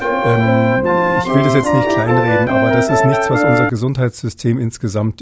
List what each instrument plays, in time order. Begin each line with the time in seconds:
0.00 tuba A#3, trombone F4, horn C#5, trumpet G5
0.10 tuba C4
0.22 tuba A#3
0.39 tuba C4, trombone E4, horn C5
0.82 tuba F3, trombone F4, trumpet A5
1.24 tuba C4, trombone G4, horn E5, trumpet C6
1.62 tuba D4, trombone F4, horn D5, trumpet A#5
1.85 tuba E4, trombone G4
2.06 tuba F4, trombone A4, horn C5, trumpet A5
2.27 trombone B4, horn D5
2.46 tuba C4, trombone C5, horn E5, trumpet G5
2.69 trombone A#4
2.88 tuba C#4, trombone A4, trumpet A5
3.11 trumpet G5
3.30 tuba D4, horn D5, trumpet F5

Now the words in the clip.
Ähm, ich will das jetzt nicht kleinreden, aber das ist nichts, was unser Gesundheitssystem insgesamt